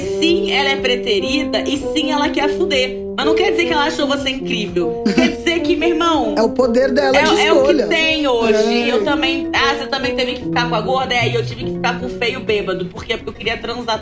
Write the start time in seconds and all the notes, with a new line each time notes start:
0.00 G3
1.18 C4
1.81 B3
2.00 C4
2.39 G3
3.22 A3
3.61 B3
4.00 C4
4.40 F3
4.80 A#3
5.58 D4
5.81 A#3
6.01 D#4
6.21 D4
6.39 C4
6.62 A#3
6.80 G#3
6.99 G3
7.20 G#3
7.99 C#4
8.43 G#3
8.80 C#4
9.01 D#4
9.20 E4
9.58 A#3
10.01 B3
10.41 E3
10.82 F#3
11.20 B2
11.61 F3
12.01 F#3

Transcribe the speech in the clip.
sim, ela é preterida e sim, ela quer fuder. Mas não quer dizer que ela achou você incrível. quer dizer que, meu irmão. É o poder dela É, de é o que escolha. tem hoje. É. Eu também. Ah, você também teve que ficar com a gorda? É, e eu tive que ficar com o feio bêbado. Por quê? Porque eu queria transar